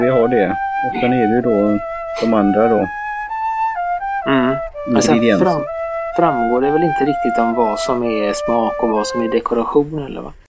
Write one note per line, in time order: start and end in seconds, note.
0.00 0.22 E5
0.22 0.46 F#5
0.47 0.93 G5
0.93 1.40 F#5
1.41 2.35 E5
2.35 2.81 F#5
2.81 3.28 G#5
3.28 3.75 A5
3.75 3.99 F5
3.99 4.21 G5
4.21 4.69 E5
4.74 5.66 D5
5.66 6.11 E5
6.11 6.59 F5
6.61 7.06 G5
7.06 7.52 F5
7.52 7.99 E5
8.01 8.94 D5
8.94 9.41 C5